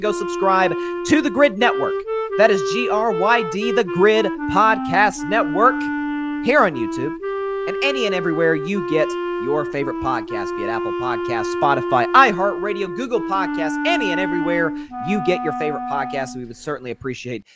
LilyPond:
\new Staff \with { instrumentName = "clarinet" } { \time 4/4 \tempo 4 = 117 f'2. g'4 | a'8 g'4. a'4 g'8 f'8 | e'8 d'8 c'4 d'2~ | d'4 e'4 g'2~ |
g'4 f'2 e'4 | f'1~ | f'4. e'8 d'2~ | d'4 b2. | }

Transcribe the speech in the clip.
go subscribe to the Gryd Network. That is G R Y D, the Gryd Podcast Network, here on YouTube and any and everywhere you get your favorite podcast, be it Apple Podcasts, Spotify, iHeartRadio, Google Podcasts, any and everywhere you get your favorite podcast. We would certainly appreciate